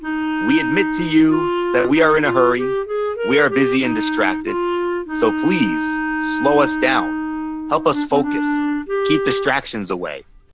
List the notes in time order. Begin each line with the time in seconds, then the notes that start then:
0.00 D#4
1.28 F4
1.91 D#4
2.22 F4
2.56 G4
2.86 G#4
3.16 A#4
3.48 G4
3.79 D#4
4.44 F4
5.05 D#4
7.90 D4
8.10 C4
8.22 D4
8.86 G4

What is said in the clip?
We admit to you that we are in a hurry. We are busy and distracted. So please slow us down. Help us focus. Keep distractions away.